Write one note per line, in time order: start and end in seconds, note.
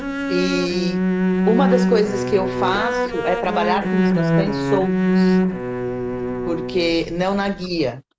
0.00 0.69 C#4
0.70 2.04 F#3
2.04 2.73 B2
2.76 3.09 B3
3.09 3.43 A#3
3.46 3.81 G#3
3.84 4.15 F#3
4.15 4.46 E3
4.46 4.81 C#3
4.82 5.51 F#3
5.52 6.90 B2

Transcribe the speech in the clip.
E, uma das coisas que eu faço é trabalhar com os meus cães soltos, porque não na guia.